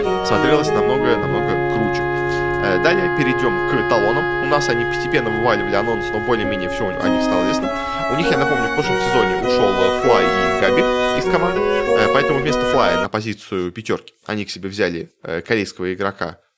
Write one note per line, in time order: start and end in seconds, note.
0.00 0.33 F#3
0.00 0.91 F#4
0.00 0.64 A#4
0.00 0.93 D#5
0.33 0.64 D#3
0.64 1.21 G#3
0.64 8.21 G#4
0.93 1.23 D#4
0.93 6.99 C#5
1.21 6.37 C#3
1.21 6.99 F4
6.42 7.02 C#4
6.99 7.62 C4
6.99 7.61 D#4
6.99 7.60 D#5
7.62 8.22 C#4
7.62 8.79 C#4
7.62 8.22 E5
8.21 8.83 A#3
8.21 8.81 F#4
8.21 9.42 F#5
8.79 9.44 F#3
8.79 13.03 F#4
8.79 9.42 A#4
9.42 10.03 B3
9.42 10.02 B4
9.42 10.01 D#5
10.01 10.63 A#3
10.01 10.62 C#5
10.01 10.61 E5
10.61 11.23 B3
10.61 11.24 B4
10.61 11.22 D#5
11.23 11.54 F#3
11.23 11.54 A#4
11.23 12.45 C#5
11.54 11.84 G#3
11.54 11.83 B4
11.83 12.46 A#3
11.83 12.44 C#5
12.46 13.05 B3
12.46 12.76 B4
12.46 13.05 D#5
12.76 13.05 A#4